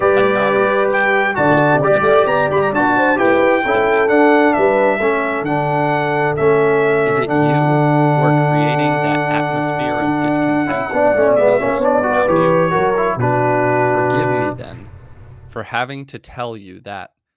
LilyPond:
<<
  \new Staff \with { instrumentName = "trumpet" } { \time 4/4 \tempo 4 = 132 d''2 g''4 a''4 | d''4 ais''8 b''16 ais''16 a''4 g''4~ | g''4 fis''4 e''2 | fis''2 e''2 |
fis''1~ | fis''1~ | fis''4 e''4 d''4 cis''4~ | cis''4 b'2. | }
  \new Staff \with { instrumentName = "horn" } { \time 4/4 b'2. d''4~ | d''2~ d''8 c''8 b'4 | a'2 b'4 a'4~ | a'1~ |
a'1~ | a'1 | d''4. cis''4 b'4. | ais'4 fis'2. | }
  \new Staff \with { instrumentName = "trombone" } { \time 4/4 g'2. fis'4 | g'2 fis'4 g'4 | e'4 d'2 cis'4 | d'2 cis'2 |
d'1~ | d'2.~ d'8 e'8 | d'8 cis'8 b8 cis'8 d'8 fis'8 g'4 | fis'8 e'8 d'2. | }
  \new Staff \with { instrumentName = "tuba" } { \time 4/4 g2. d4 | g8 a8 b8 g8 d'4 e'4 | cis'4 d'4 g4 a4 | d2 a2 |
d1~ | d2 d'4. cis'8 | b8 a8 gis8 ais8 b4 e4 | fis4 b,2. | }
>>